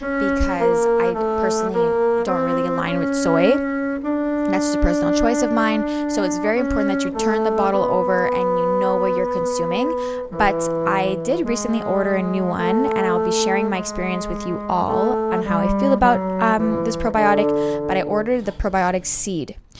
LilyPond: \new Staff \with { instrumentName = "bassoon" } { \time 4/4 \tempo 4 = 105 cis'4 ais4 a4 ais4 | c'4 cis'2 d'4~ | d'2.~ d'8 cis'8~ | cis'8 a4 b2~ b8~ |
b2 e2 | gis2 a2 | gis2 a4 g4 | fis4 e4 d2 | }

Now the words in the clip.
because I personally don't really align with soy. That's just a personal choice of mine. So it's very important that you turn the bottle over and you know what you're consuming. But I did recently order a new one, and I'll be sharing my experience with you all on how I feel about um, this probiotic. But I ordered the probiotic seed.